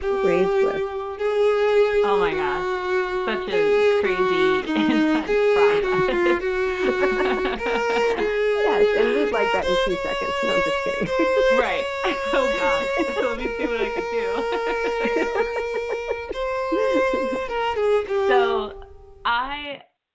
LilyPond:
\new Staff \with { instrumentName = "violin" } { \time 4/4 \tempo 4 = 103 g'2 gis'2 | fis'2 gis'4 fis'4 | dis'4 gis'4 fis'8 f'8 fis'4~ | fis'4 ais'4 gis'2 |
ais'8 c''8 cis''2 c''4 | cis''2. ais'4~ | ais'1 | c''2 ais'8 gis'8 g'4 | }